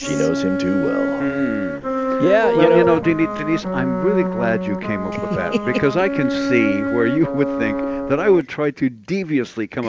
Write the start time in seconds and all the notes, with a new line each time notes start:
0.00 C#4
1.82 C4
2.41 A#3
3.01 G#3
3.62 F#3
4.81 G#3
5.99 C#4
7.20 C#3